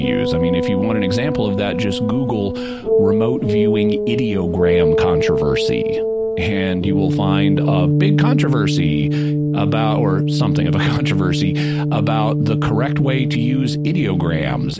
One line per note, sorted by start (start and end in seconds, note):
0.00 2.83 B3
2.84 3.41 A3
3.42 4.55 G#3
4.55 6.81 A3
6.83 14.74 D3